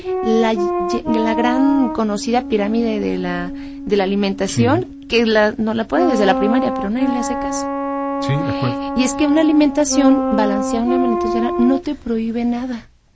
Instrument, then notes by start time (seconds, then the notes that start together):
saxophone
0.00 F#4
0.51 F4
1.01 D#4
1.99 C#4
5.91 C4
6.92 C#4
9.85 C4
10.82 F4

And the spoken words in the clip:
La, la gran conocida pirámide de la, de la alimentación, que la, no la pone desde la primaria, pero nadie le hace caso. Sí, de acuerdo. Y es que una alimentación balanceada, una alimentación no te prohíbe nada.